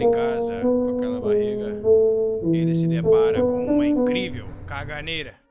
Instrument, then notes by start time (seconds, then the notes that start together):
tuba
0.00 A#3
0.61 B3
1.22 G#3
1.82 A3
2.42 E3
3.03 A3
3.35 B3
3.67 D4
3.95 B3